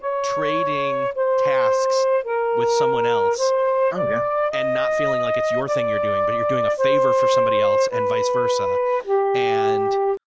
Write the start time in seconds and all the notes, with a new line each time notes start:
0.00 C#5
1.15 C5
2.24 A#4
3.37 C5
3.95 D5
4.50 D#5
5.66 D5
6.77 C5
7.89 B4
9.04 G4